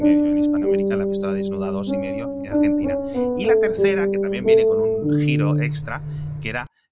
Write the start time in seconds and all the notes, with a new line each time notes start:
0.00 D4
0.62 G3
1.87 C#4
2.51 D4
2.83 C#4
3.14 B3
3.44 A3
3.77 G3
4.44 A3
5.01 D3